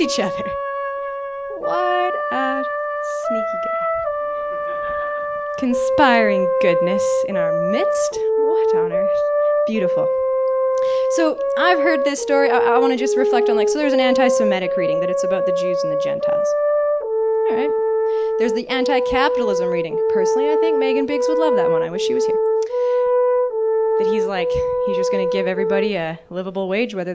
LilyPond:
\new Staff \with { instrumentName = "horn" } { \time 4/4 \tempo 4 = 74 cis''2 d''2 | e''4 d''2 c''4~ | c''4 d''4 a'4 d''4 | c''2 cis''4 ais'4 |
gis'4 c''4 cis''2 | d''4 a'2 b'4~ | b'8 a'4. b'4 a'4 | b'4 a'4 b'4. a'8 | }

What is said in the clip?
each other. What a Sneaky guy. Conspiring goodness in our midst. What on earth? Beautiful. So I've heard this story. I, I want to just reflect on like, so there's an anti Semitic reading that it's about the Jews and the Gentiles. All right. There's the anti capitalism reading. Personally, I think Megan Biggs would love that one. I wish she was here. That he's like, he's just going to give everybody a livable wage, whether